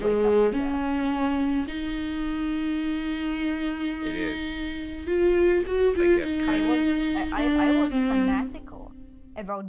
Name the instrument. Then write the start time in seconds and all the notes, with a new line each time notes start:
viola
0.00 G#3
0.52 C#4
1.67 D#4
5.07 F4
5.66 F#4
5.95 F4
6.21 D#4
7.37 D4
7.90 C4